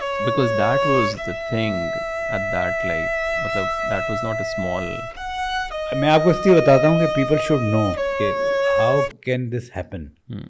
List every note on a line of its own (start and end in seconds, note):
0.00 1.13 C#5
1.17 5.13 E5
5.16 5.70 F#5
5.70 7.97 D#5
7.97 9.10 C#5